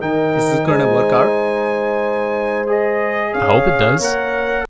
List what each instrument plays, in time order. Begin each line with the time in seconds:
0.00 tuba D#3, trombone D#4, horn A#4, trumpet G5
0.66 tuba G#3, horn C5, trumpet G#5
2.66 trombone G#4, trumpet D#5
3.32 tuba C#4, horn C#5, trumpet F5
3.99 tuba A#3, trombone A#4, trumpet F#5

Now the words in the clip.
is this gonna work out? I hope it does.